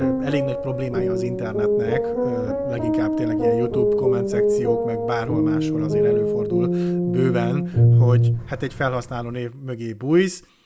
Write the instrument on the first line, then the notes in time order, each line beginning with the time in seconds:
tuba
0.00 C4
0.29 C#4
0.93 F#3
1.53 G#3
1.86 A#3
2.15 B3
2.47 C#4
2.78 D#4
3.39 A#3
3.71 G#3
4.01 G3
4.30 G#3
4.63 A#3
5.28 D#3
5.88 G#3
6.49 F3
7.74 A#2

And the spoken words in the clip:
elég nagy problémája az internetnek, leginkább tényleg ilyen YouTube komment szekciók, meg bárhol máshol azért előfordul bőven, hogy hát egy felhasználó név mögé bújsz,